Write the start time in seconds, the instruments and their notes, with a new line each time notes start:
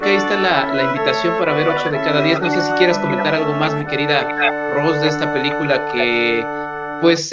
0.00 bassoon D4, trombone F#4, trumpet A4, clarinet D5
0.49 bassoon C#4, trombone E4, clarinet E5
0.72 trumpet B4
0.95 bassoon A3, trombone A4, trumpet C#5
1.41 bassoon B3, trombone F#4, trumpet B4, clarinet D5
1.91 bassoon C#4, trombone E4, trumpet A4, clarinet E5
2.15 trumpet G4
2.39 trombone D4, bassoon D4, trumpet F#4, clarinet F#5
2.87 bassoon G3, trumpet B4, clarinet E5
3.35 bassoon A3, trombone C#4, trumpet A4
3.84 bassoon D3, trombone D4, clarinet F#5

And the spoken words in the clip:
que ahí está la, invitación para ver 8 de cada 10. No sé si quieras comentar algo más, mi querida Ros, de esta película que pues